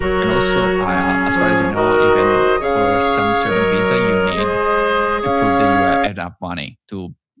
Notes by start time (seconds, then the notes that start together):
0.00 F#3 F#4 A#4 C#5
0.86 C#4 G#4
1.34 F3
1.74 D#3 F#4 A#4 D#5
2.16 C5
2.59 C#3 G#4 C#5 F5
3.46 F#3 A#4 D#5
4.34 G#3 G#4 C5
5.21 C#4 C#5 F5